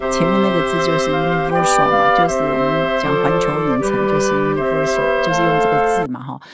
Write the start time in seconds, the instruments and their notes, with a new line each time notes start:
0.00 bassoon C3, clarinet G4, oboe C5, flute E5
0.74 bassoon C4
1.11 flute F5
1.50 bassoon B3, oboe D5, flute G5
1.90 flute F5
2.27 bassoon C4, oboe C5, flute E5
3.02 bassoon F3, clarinet A4, flute D5
3.78 bassoon G3, clarinet G4, oboe B4
4.55 bassoon C4, oboe C5, flute E5
4.94 bassoon B3
5.28 bassoon A3, clarinet A4, flute F5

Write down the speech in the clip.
前面那个字就是 universal 嘛，就是我们讲环球影城就是 universal，就是用这个字嘛哈。